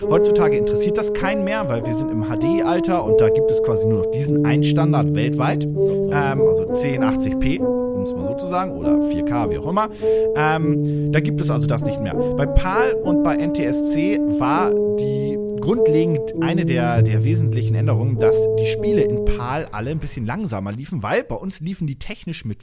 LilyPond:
\new Staff \with { instrumentName = "tuba" } { \time 4/4 \tempo 4 = 99 gis2 cis'4 dis'4 | e'4 a2 d4~ | d4. g4 a8 b8 c'8~ | c'8 b4 cis'4 d'4 gis8~ |
gis8 a4 d2 cis'8 | b8 cis'8 a8 d'2~ d'8 | gis2 a4 e4 | a,2 a4 gis4 | }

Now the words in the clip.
Heutzutage interessiert das keinen mehr, weil wir sind im HD-Alter und da gibt es quasi nur noch diesen einen Standard weltweit. Gott sei Dank. Ähm, also 1080p, um es mal so zu sagen, oder 4K, wie auch immer. Ähm, da gibt es also das nicht mehr. Bei PAL und bei NTSC war die grundlegend eine der, der wesentlichen Änderungen, dass die Spiele in PAL alle ein bisschen langsamer liefen, weil bei uns liefen die technisch mit